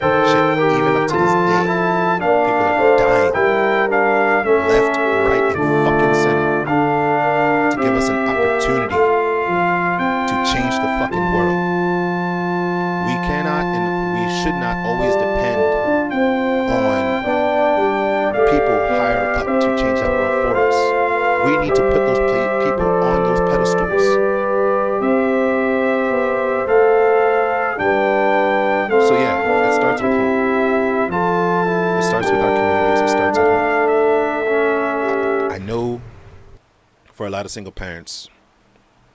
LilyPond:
<<
  \new Staff \with { instrumentName = "trumpet" } { \time 4/4 \tempo 4 = 54 g''4 a''4 f''4 g''8 f''8 | e''4 d''4 f''4 e''4 | f''4 g''4 a''2~ | a''2~ a''8 g''4.~ |
g''8 f''4 e''4 f''4 e''8~ | e''8 d''2 e''4. | f''4 g''4 f''4 e''4 | a''4 g''4 f''8 e''4. | }
  \new Staff \with { instrumentName = "horn" } { \time 4/4 c''8 ais'8 a'4 d''8 c''8 ais'4 | a'8 g'8 f'4 a'8 ais'8 c''4~ | c''1~ | c''4. d''4 c''4 d''8~ |
d''4. c''4. b'8 c''8~ | c''4. b'4 c''4.~ | c''4 b'4 a'4 g'4 | a'4 ais'4 a'4. g'8 | }
  \new Staff \with { instrumentName = "trombone" } { \time 4/4 a'8 g'8 f'8 e'8 d'4 e'8 d'8 | cis'4 a4 d'4 g'4 | f'4. e'8 f'2~ | f'2. e'8 d'8~ |
d'8 g'2 f'4 g'8~ | g'8 a'4 g'2~ g'8 | a'4 d'4 c'8 d'8 e'4 | f'8 e'8 d'2 cis'4 | }
  \new Staff \with { instrumentName = "tuba" } { \time 4/4 dis4 f4 ais8 a8 g4 | a4 d4 d'4 c'8 ais8 | a8 f8 c'4 f2~ | f4. g8 a16 d'16 c'4 b8 |
g8 a8 b8 c'8 b8 a4 g8~ | g8 f4 g4 c'4 b8 | a4 g4 a8 b8 c'4 | f4 g4 a2 | }
>>